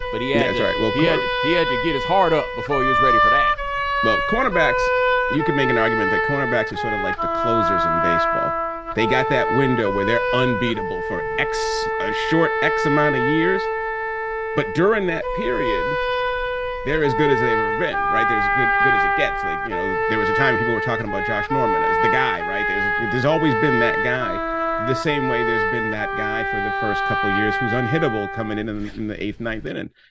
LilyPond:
\new Staff \with { instrumentName = "oboe" } { \time 4/4 \tempo 4 = 67 b'2. d''4 | cis''4 b'4 a'4. gis'8 | e'2 a'4 b'4 | a'1~ |
a'4 b'2 a'4 | g'2 a'4. gis'8 | a'4 gis'4 a'4 e'4 | a'4 g'2. | }